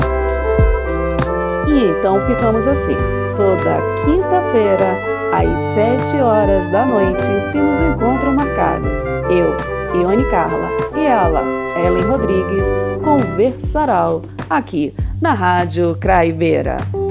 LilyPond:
<<
  \new Staff \with { instrumentName = "trumpet" } { \time 4/4 \tempo 4 = 143 c''2. d''4~ | d''4 e''4 d''2 | e''4 c''4 d''4 e''4~ | e''4 fis''2 a''4~ |
a''4 g''4 f''4 e''4 | d''4 e''8 f''8 d''2 | e''4 c''4 d''4 e''4~ | e''4 d''2 e''4 | }
  \new Staff \with { instrumentName = "horn" } { \time 4/4 g'4 a'8 b'8 c''2 | b'4 c''4 b'2~ | b'4. a'16 g'16 fis'4 b'4 | a'1 |
d''2 b'4 g'8 a'8 | b'4 c''2 b'8 a'8 | b'4 a'4 g'2 | a'2 g'2 | }
  \new Staff \with { instrumentName = "trombone" } { \time 4/4 e'2 g'4 a'4 | g'1 | e'2 d'2 | cis'4 d'2. |
f'4 g'4 d'4 e'8 f'8 | g'2 a'4 g'8 f'8 | e'2 d'4 c'4~ | c'2 b4 g4 | }
  \new Staff \with { instrumentName = "tuba" } { \time 4/4 c'8 b8 a4 e4 f4 | g4 c4 g2 | gis4 a4 b8 a8 g4 | a4 d2 d'4~ |
d'8 c'8 b4 g4 c'4 | f8 e8 d8 c8 f4 g4 | gis4 a4 b4 c'4 | a4 f4 g4 c4 | }
>>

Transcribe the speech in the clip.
E então ficamos assim. Toda quinta-feira, às 7 horas da noite, temos um encontro marcado. Eu, Ione Carla, e ela, Ellen Rodrigues, conversarão aqui na Rádio Craibeira.